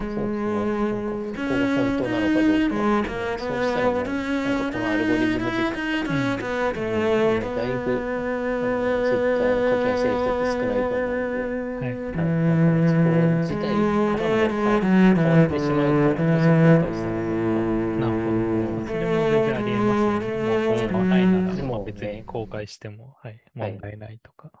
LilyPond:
\new Staff \with { instrumentName = "cello" } { \time 4/4 \tempo 4 = 89 gis2 cis'4 dis'4 | gis8 ais8 b4 cis'4 dis'4 | e'8 dis'8 cis'8 b8 a4 b4~ | b1~ |
b2 e2 | gis4 a8 gis8 fis8 e8 d4 | e4 a,2. | a4 gis4 a4 fis4 | }